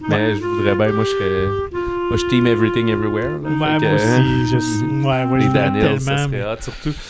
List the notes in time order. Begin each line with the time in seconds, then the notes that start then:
0.00 D#4
0.40 F4
0.83 G4
1.71 F4
3.41 D#4
5.10 C4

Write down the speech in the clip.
Mais je voudrais bien, moi, je serais. Moi, je team Everything Everywhere. Là, Ouais, moi que- aussi. Je... Ouais, ouais, je les voudrais Daniels, ça tellement. serait mais- hot, surtout.